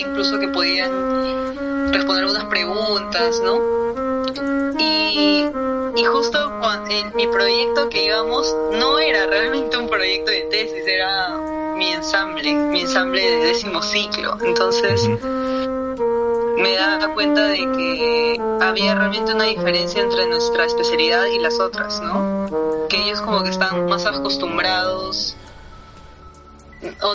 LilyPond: \new Staff \with { instrumentName = "bassoon" } { \time 4/4 \tempo 4 = 76 cis'4 c'4 cis'4 gis4 | ais4 c'8 cis'8 dis'8 d'8 c'8 ais8 | gis4 ais4 dis2~ | dis2~ dis16 dis'4. d'16~ |
d'16 c'8 ais8 gis4 ais4 c'8.~ | c'16 ais4 dis'8 d'8 c'8 ais8 a8 g16~ | g16 a8 f8 ais2~ ais16 gis8 | g8 dis8 gis8 fis8 f8 cis8 gis,4 | }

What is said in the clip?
incluso que podían responder algunas preguntas, ¿no? Y, y justo cuando, mi proyecto que íbamos no era realmente un proyecto de tesis, era mi ensamble, mi ensamble de décimo ciclo. Entonces me daba cuenta de que había realmente una diferencia entre nuestra especialidad y las otras, ¿no? Que ellos como que están más acostumbrados, o